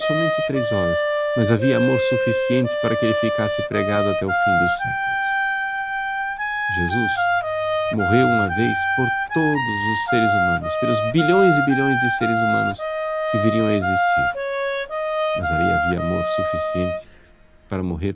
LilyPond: \new Staff \with { instrumentName = "clarinet" } { \time 4/4 \tempo 4 = 113 dis''4 d''2 c''4~ | c''4 d''2 dis''4 | f''4 g''2. | gis''4 g''8 f''8 dis''4 f''4 |
g''4. gis''8 ais''4 f''4 | dis''4 f''4 g''4 f''4 | dis''2 f''4 cis''4 | dis''4 f''4 dis''2 | }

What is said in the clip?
somente três horas, mas havia amor suficiente para que ele ficasse pregado até o fim dos séculos. Jesus morreu uma vez por todos os seres humanos, pelos bilhões e bilhões de seres humanos que viriam a existir. Mas ali havia amor suficiente para morrer